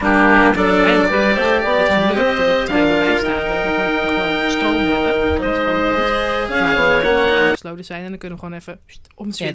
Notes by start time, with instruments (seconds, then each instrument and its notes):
0.00 bassoon G3, cello A#3, clarinet D4, oboe G4
0.55 bassoon F#3, cello D4, clarinet A4, oboe D5
1.08 bassoon G3, cello G4, clarinet B4
1.34 bassoon A3, clarinet C5
1.62 bassoon B3, clarinet D5
1.88 bassoon G3
2.14 bassoon C4, clarinet C5, oboe D#5
2.67 bassoon D4, cello F4, oboe F5
2.73 clarinet A#4
3.21 bassoon D#4, cello D#4, oboe G5
4.86 bassoon D#3
5.39 bassoon G#3, clarinet C5, oboe D#5
5.94 cello G#4
6.48 bassoon C#4, clarinet C#5, oboe F5
6.75 bassoon B3
7.02 bassoon A#3, cello C#4, oboe F#5
7.28 cello D#4